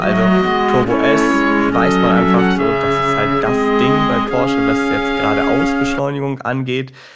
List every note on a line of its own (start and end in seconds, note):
0.00 0.44 F#3
0.00 0.42 A3
0.00 0.86 F#4
0.00 0.86 D#5
0.42 0.87 G#3
0.42 0.84 B3
0.84 1.30 A3
0.84 3.41 C#4
0.84 1.71 E4
0.84 1.72 C#5
1.33 1.73 G#3
1.71 2.58 F#3
1.71 2.55 A4
1.71 2.15 D#5
2.15 2.37 E5
2.38 2.58 F#5
2.55 3.43 C#3
2.55 5.98 G#4
2.55 3.44 E5
3.43 4.28 G#3
3.43 4.29 C4
3.43 4.29 D#5
4.28 5.99 C#4
4.28 5.99 F5